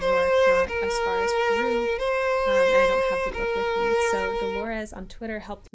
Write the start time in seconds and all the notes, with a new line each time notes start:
0.00 C5
0.68 A#4
1.98 C5
3.33 A#4